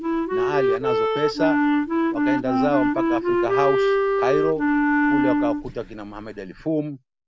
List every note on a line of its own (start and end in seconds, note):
0.00 0.27 E4
0.27 0.51 F#4
0.51 0.78 G4
0.80 1.34 A4
1.34 1.86 D4
1.86 2.13 E4
2.13 2.40 D4
2.43 2.69 C4
2.69 2.93 D4
2.93 3.20 E4
3.21 3.47 F4
3.47 4.54 G4
4.55 5.62 D4